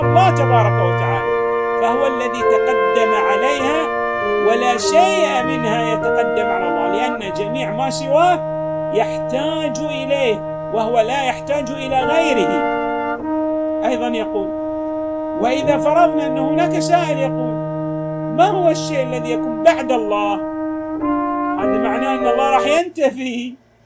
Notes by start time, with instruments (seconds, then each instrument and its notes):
0.00 tuba A#2, trombone F4, horn A#4, trumpet D5
1.23 tuba A#3
2.39 tuba A3, trumpet C5, horn C5
3.58 tuba A#3, horn A#4, trumpet D5
4.20 tuba G#3
4.79 tuba G3, trombone D#4, trumpet D#5
5.40 tuba D#3
6.01 tuba A#3, trumpet F5
6.59 trombone D4
7.20 tuba D#3, trombone D#4, trumpet G5
11.98 tuba A#3, trombone D4, trumpet F5
13.19 tuba D#4, trombone D#4, trumpet G5
15.63 tuba D#3
19.18 tuba D#4
20.99 tuba D4, trombone F4
21.57 tuba C4, trombone G4, horn D#5
22.19 tuba A#3, horn D5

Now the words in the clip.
الله تبارك وتعالى. فهو الذي تقدم عليها ولا شيء منها يتقدم على الله لأن جميع ما سواه يحتاج إليه وهو لا يحتاج إلى غيره. أيضا يقول وإذا فرضنا أن هناك سائل يقول ما هو الشيء الذي يكون بعد الله؟ هذا معناه أن الله راح ينتفي.